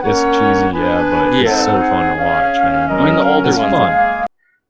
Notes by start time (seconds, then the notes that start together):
0.00 A#3 C#4 C#5 F#5
0.71 B3 D4 B4 G#5
1.44 C4 D#4 A4 F#5
1.80 G#4
2.15 C#4 F5
2.87 F#3 A#4 D#5
3.23 F5
3.41 F#5
3.56 G#3 G#4 F5
3.92 A#3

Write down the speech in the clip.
It's cheesy, yeah, but yeah. it's so fun to watch, man. Like, I mean, the older ones fun. are.